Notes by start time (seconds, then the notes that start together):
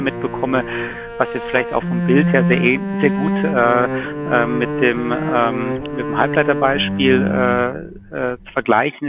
0.00 A#2
0.90 A#3
1.81 F3
2.69 G3
3.57 C3
4.03 D3
4.95 D#3
5.38 C3
5.80 D3
6.73 G2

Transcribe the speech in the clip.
mitbekomme, was jetzt vielleicht auch vom Bild her sehr, sehr gut äh, äh, mit dem ähm, mit dem Halbleiterbeispiel äh, äh, zu vergleichen